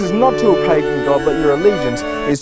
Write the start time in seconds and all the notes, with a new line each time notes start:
0.00 F#4 A4 D5
0.07 D3
0.81 D4 F#5
1.16 C#4 E4
1.56 B3 D4 D5
1.98 A3 C#5